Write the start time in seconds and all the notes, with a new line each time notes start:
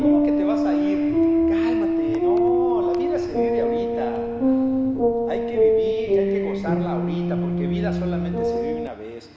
0.00 D4
1.12 E4
2.19 F4
3.34 A#3
4.39 C4
4.98 A#3
5.54 A3
6.07 G3
6.66 F3
8.32 A#3